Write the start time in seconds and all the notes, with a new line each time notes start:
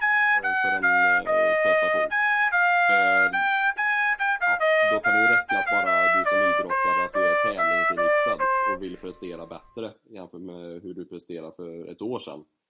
0.00 G#5
0.42 F#5
0.81 F5
1.25 D#5
2.10 G#5
2.51 F5
3.32 G5
3.76 G#5
4.18 G5
4.40 F5
4.59 D#5
5.03 F5
5.48 G5
5.66 F5
5.85 E5
6.24 D5
6.69 C5
7.14 D5
7.57 E5
7.96 D5
8.39 C5